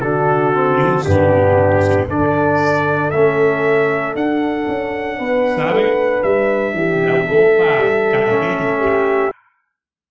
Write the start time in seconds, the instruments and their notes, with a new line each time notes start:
0.00 tuba D3, trombone D4, horn F#4, trumpet A4
0.53 trombone C4
1.04 tuba G2, trombone B3, horn D4, trumpet G4
2.08 tuba D3, trombone D4, horn A4, trumpet D5
3.10 tuba A3, trombone C#4, trumpet E5
4.15 tuba D4, trombone D4, trumpet F#5
4.68 tuba C#4
5.18 tuba B3, horn B4
5.69 tuba A3
6.22 tuba G3, trumpet E5
6.73 tuba E3, horn G4
7.27 tuba A3, horn A4
7.77 tuba G3
8.27 tuba A3, trombone C#4
8.80 horn G4